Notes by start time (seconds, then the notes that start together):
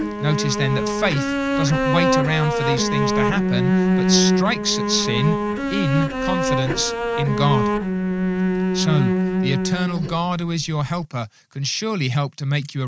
0.00 G#3
1.13 C#4
1.70 C4
2.25 A#3
2.77 G#3
3.34 F#3
4.47 G#3
5.57 C#4
6.10 C4
6.72 A#3
7.26 G#3
7.80 F#3